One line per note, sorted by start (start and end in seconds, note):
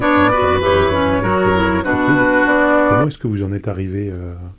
0.00 0.60 B3
0.00 0.31 D4
0.00 0.31 C#5
0.00 0.59 D5
0.31 0.61 F#4
0.31 1.22 B4
0.60 1.21 E3
0.60 0.92 G4
0.60 1.84 C#5
0.92 1.21 C#4
1.21 1.83 F#3
1.21 1.52 F#4
1.21 1.83 A#4
1.54 1.83 E4
1.83 2.45 B2
1.83 3.04 D4
1.83 3.04 F#4
1.83 2.45 B4
2.46 3.04 B3
2.46 3.04 D5